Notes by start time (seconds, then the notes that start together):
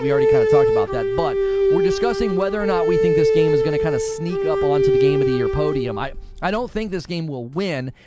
0.00 A4
0.86 G4
2.59 A4
4.29 G4